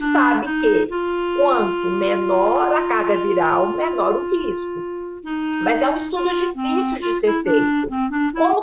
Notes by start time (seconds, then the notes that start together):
0.00 D4
0.43 D#4
0.88 F4
5.23 D#4
6.13 F4
6.54 C4
6.99 F4
7.24 E4
7.43 D4
7.88 C4
8.09 D4
8.32 E4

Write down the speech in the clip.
sabe que quanto menor a carga viral, menor o risco. Mas é um estudo difícil de ser feito. Como